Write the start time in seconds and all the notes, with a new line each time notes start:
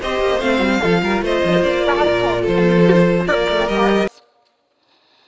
0.00 C4 G4 C5 D#5
0.20 A#3
0.40 A3 C4 F5
0.59 G3
0.80 F3 F4 A4
1.02 G3 A#4
1.21 A3 C5 D#5
1.44 F3
1.62 A#3 D5
1.84 A#4
1.95 A4
2.03 A#2 A#4
2.41 F3 A4 C5
3.27 A#3 A#4 D5
3.49 A3
3.67 G3 G4 D#5